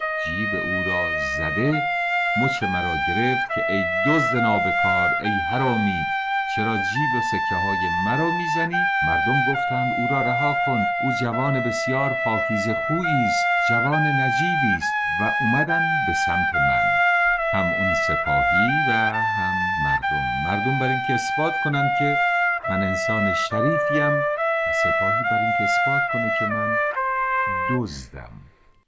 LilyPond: \new Staff \with { instrumentName = "trumpet" } { \time 4/4 \tempo 4 = 69 dis''2 f''4 g''4 | e''4 f''4 g''2 | a''2 g''4 f''4~ | f''4 e''2 f''4 |
g''4 gis''4 g''4 f''4 | e''4 f''8 g''8 a''4 g''4~ | g''4 f''4 e''4 d''4 | e''4 f''4 e''8 d''8 c''4 | }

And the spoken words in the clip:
جیب او را زده مچ مرا گرفت که ای دزد نابکار ای حرامی چرا جیب و سکه های مرا می‌زنی؟ مردم گفتند او را رها کن او جوان بسیار پاکیز خویی است جوان نجیبی است و اومدن به سمت من. هم اون سپاهی و هم مردم. مردم بر اینکه اثبات کنند که من انسان شریفیم و سپاهی بر اینکه اثبات کنه که من دزدم.